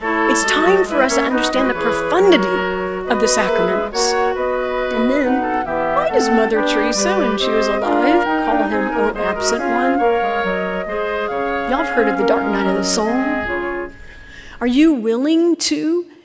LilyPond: <<
  \new Staff \with { instrumentName = "flute" } { \time 4/4 \tempo 4 = 138 cis''4 dis''4 e''4 dis''4 | cis''2. dis''4 | e''4 fis''4 dis''2 | fis''4 e''4 fis''4 d''4~ |
d''4 dis''4 f''4 g''4 | gis''4 dis''4 f''2 | dis''2 f''2~ | f''4 dis''2 cis''4 | }
  \new Staff \with { instrumentName = "oboe" } { \time 4/4 a'2 b'8 cis''8 fis'8 b'8~ | b'4 ais'2 b'4~ | b'4 cis''4 b'2~ | b'8 a'8 g'4 a'4 g'4 |
b'4 c''4 ais'2 | gis'8 ais'8 c''8 ais'8 gis'4 cis''4~ | cis''4 c''4 cis''4 gis'4 | ais'2 gis'2 | }
  \new Staff \with { instrumentName = "clarinet" } { \time 4/4 e'4 fis'4 e'8 cis'8 dis'8 e'16 fis'16 | gis'4 fis'2. | gis'4 fis'2. | dis'4 b4 c'4 d'4 |
g'2 f'4 dis'4~ | dis'4 gis'8 fis'8 f'4 ais'4~ | ais'4 gis'2 cis'4~ | cis'2 c'4 f'4 | }
  \new Staff \with { instrumentName = "bassoon" } { \time 4/4 a4 gis8 fis8 gis8 ais8 b8 gis8 | e4 fis2 b4 | ais8 gis8 ais4 b2 | b,4 e4 a4 b4 |
g4 c'4 d'4 dis'8 d'8 | c'8 ais8 gis4 cis'8 c'8 ais8 gis8 | fis4 gis4 cis4 cis'8 c'8 | ais8 gis8 fis4 gis4 cis4 | }
>>